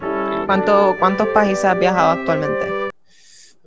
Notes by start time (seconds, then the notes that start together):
0.00 G3 C#4 E4 A4
0.47 F#3 D4 A4 D5
0.97 G3 G4 B4
1.20 A3 C5
1.45 B3 D5
1.74 G3
1.93 C4 E5
2.21 C5
2.43 G3 D5
2.68 B4